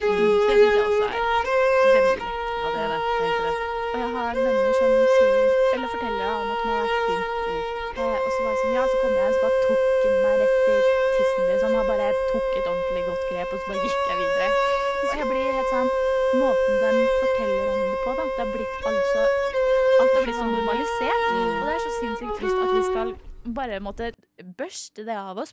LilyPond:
\new Staff \with { instrumentName = "violin" } { \time 4/4 \tempo 4 = 83 gis'4. ais'8 c''4 ais'4~ | ais'2 c''2 | ais'2. c''4~ | c''1~ |
c''2. cis''4~ | cis''4 c''2.~ | c''2 cis''4 c''4 | ais'2~ ais'8. gis'16 fis'4 | }